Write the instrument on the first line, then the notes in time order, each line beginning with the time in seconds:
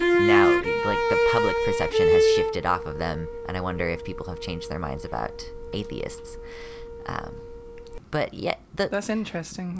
violin
0.00 F4
0.63 A#4
1.91 A4
2.55 A#4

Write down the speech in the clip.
now like the public perception has shifted off of them, and I wonder if people have changed their minds about atheists. Um, but yet, the That's interesting.